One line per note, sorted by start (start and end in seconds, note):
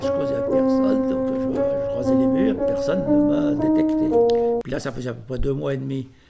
0.01 0.50 C#4
0.50 1.52 C4
1.55 2.04 C#4
2.04 2.55 C4
2.57 3.06 C#4
3.06 3.57 D4
3.59 4.10 D#4
4.11 4.61 A#3